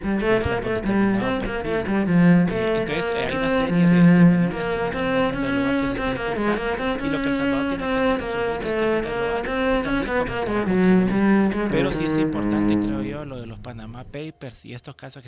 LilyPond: \new Staff \with { instrumentName = "cello" } { \time 4/4 \tempo 4 = 146 g8 a8 ais8 a8 g4 c'8 ais8 | a8 g8 f4 a4 ais4 | c'4 f2 ais4 | c'4 cis'4. c'8 ais8 gis8 |
ais8 c'8 cis'2 c'4 | ais4 a4 ais4 c'4 | cis'8 b8 ais8 gis8 fis4 g4 | gis8 cis8 dis4 gis,2 | }